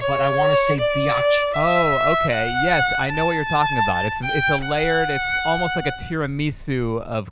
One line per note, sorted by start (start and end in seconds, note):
0.00 0.77 C#5
0.78 1.53 D5
1.53 2.30 E5
2.31 3.08 F#5
3.08 4.22 A5
4.22 4.60 G5
4.62 6.15 F#5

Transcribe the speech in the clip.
but I want to say biachi. Oh, okay. Yes, I know what you're talking about. It's it's a layered. It's almost like a tiramisu of